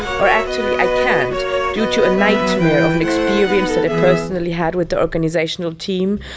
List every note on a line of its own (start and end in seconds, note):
0.00 0.45 A#3
0.00 2.18 F#4
0.00 0.45 C#5
0.00 0.21 F#5
0.25 0.46 E5
0.45 1.31 B3
0.45 1.31 B4
0.45 1.31 D#5
1.31 1.75 A#3
1.31 1.74 C#5
1.31 1.77 C#5
1.75 2.18 B3
1.75 3.02 B4
1.75 2.17 D#5
2.17 2.39 G3
2.17 2.60 B3
2.17 2.59 E5
2.40 2.59 F#3
2.59 3.00 E3
2.59 3.44 E4
2.59 3.00 G5
3.00 3.43 A3
3.00 3.45 C5
3.00 3.86 F#5
3.44 3.89 B3
3.44 3.86 D#4
3.44 3.68 B4
3.68 3.88 A4
3.86 4.34 E3
3.86 4.30 B3
3.86 4.31 G#4
3.86 4.29 E5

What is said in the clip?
Or actually, I can't, due to a nightmare of an experience that I personally had with the organizational team